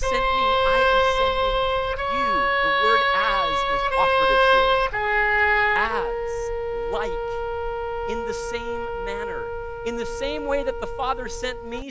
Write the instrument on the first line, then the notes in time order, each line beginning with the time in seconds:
oboe
0.01 C5
1.97 C#5
3.90 C5
4.92 G#4
5.89 A#4